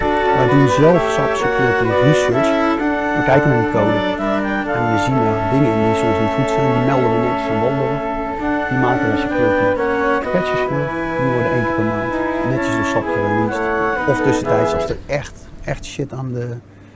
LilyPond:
<<
  \new Staff \with { instrumentName = "clarinet" } { \time 4/4 \tempo 4 = 129 d''2 e''4 fis''4 | d''4 e''4 fis''2 | d''4 e''8 g''8 f''4 e''4~ | e''1~ |
e''2 fis''2 | g''4 fis''4 dis''4 gis''4~ | gis''2. a''4 | gis''4 fis''2 e''4 | }
  \new Staff \with { instrumentName = "flute" } { \time 4/4 a'4 b'4 cis''2 | b'4 a'2.~ | a'4 ais'4 a'2~ | a'1~ |
a'1 | b'4 cis''4 b'2~ | b'2. cis''4 | gis'4 cis''4 b'8 a'8 gis'4 | }
  \new Staff \with { instrumentName = "cello" } { \time 4/4 fis'4. g'4. fis'4~ | fis'4 e'4 d'2~ | d'2. cis'4~ | cis'1~ |
cis'2 d'2~ | d'4 cis'4 fis'4 e'4~ | e'1~ | e'2 dis'4 b4 | }
  \new Staff \with { instrumentName = "bassoon" } { \time 4/4 d'8 cis'8 b4 a4 ais4 | b4 cis'4 d'4 d4 | fis4 g4 d4 a4~ | a1~ |
a2 d'4 cis'4 | b4 ais4 b4 e4~ | e4 e'4 dis'4 cis'4 | b4 a4 b4 e4 | }
>>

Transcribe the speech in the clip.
Wij doen zelf SAP Security Research. We kijken naar die code. En we zien daar dingen in die soms niet goed zijn. Die melden we netjes aan Waldorf. Die maken daar security patches voor. Die worden één keer per maand netjes door SAP gereleased. Ja. Of tussentijds als er echt, echt shit aan de...